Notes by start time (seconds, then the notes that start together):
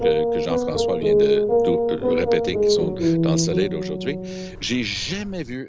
0.00 A#3
0.48 B3
0.74 A#3
1.02 G#3
1.48 A#3
2.02 B3
2.25 A#3
2.53 G#3
2.79 F#3
2.99 E3
3.50 F#3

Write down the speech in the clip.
que, que Jean-François vient de, de répéter qui sont dans le soleil d'aujourd'hui. J'ai jamais vu